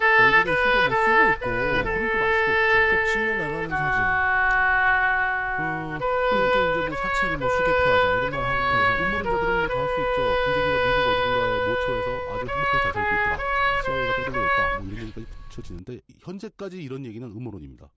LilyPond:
\new Staff \with { instrumentName = "oboe" } { \time 4/4 \tempo 4 = 130 a'4 b'4 a'4 b'4 | a'1 | fis'1~ | fis'4 b'2 cis''4 |
b'2 cis''2 | ais'4 b'2.~ | b'2. cis''4 | gis'4 cis''4 c''4 cis''4 | }